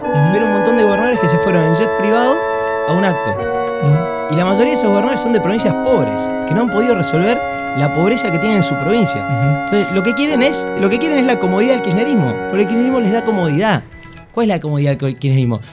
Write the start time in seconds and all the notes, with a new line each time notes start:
0.00 B3 D4 B4 G#5
1.12 A3 E4 C#5 A5
3.35 A#3 F#4 F#5
3.91 E4
4.45 B3 D4 B4
5.56 C4 D#4 G#4
6.66 C#4 F5
10.26 F#3 A#4 F#5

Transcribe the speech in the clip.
Ujú. Ver un montón de gobernadores que se fueron en jet privado a un acto. Y la mayoría de esos gobernadores son de provincias pobres, que no han podido resolver la pobreza que tienen en su provincia. Entonces, lo que quieren es, lo que quieren es la comodidad del kirchnerismo, porque el kirchnerismo les da comodidad. ¿Cuál es la comodidad del kirchnerismo?